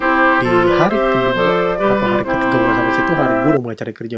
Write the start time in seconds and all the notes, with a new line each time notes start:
0.00 C4 E4 G4 C5
0.44 F3 F4 A4
0.66 B4 D5
0.89 C4 G4 C5 E5
1.34 F3 A4 D5
1.78 G3 G4 B4
2.01 F4
2.24 C3 E4 G4 C5
3.13 C4 E5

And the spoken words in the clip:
Di hari kedua atau hari ketiga gue sampai situ hari gue udah mulai cari kerja.